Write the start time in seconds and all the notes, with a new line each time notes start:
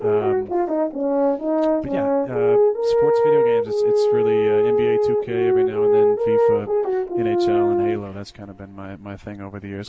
0.00 G#4
0.21 F#4
0.49 F4
0.67 D#4
0.93 C#4
1.38 D#4
1.83 C#4
2.31 G#4
2.74 A#4
3.65 G#4
5.26 F#4
5.71 G#4
6.16 A#4
6.66 G#4
6.84 F#4
7.09 F4